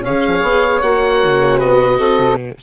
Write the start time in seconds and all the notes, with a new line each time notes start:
0.00 C#4 G#4 C#5 F5
0.42 B3
0.81 A#3 F#4 F#5
1.57 B3 B4 D#5
1.99 C4 A4